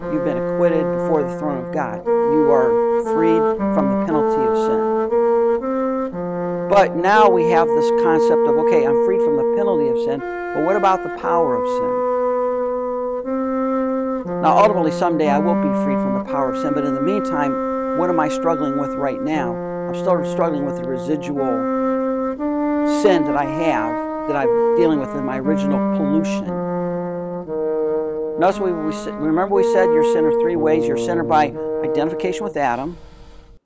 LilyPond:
\new Staff \with { instrumentName = "bassoon" } { \time 4/4 \tempo 4 = 59 f2 ais4 a8 g8 | a4 ais8 c'8 f4 ais4~ | ais2 f'4 b4~ | b4 c'4 f4 g4 |
c'2. f4~ | f4 c'4 d'4 dis'4 | ais8 gis8 g4 f4 dis4 | gis4 ais4 ais,4 dis4 | }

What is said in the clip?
You've been acquitted before the throne of God. You are freed from the penalty of sin. But now we have this concept of okay, I'm freed from the penalty of sin, but what about the power of sin? Now, ultimately, someday I will be freed from the power of sin, but in the meantime, what am I struggling with right now? I'm still struggling with the residual sin that I have, that I'm dealing with in my original pollution. Notice we, we remember we said you're sinner three ways. You're sinner by identification with Adam,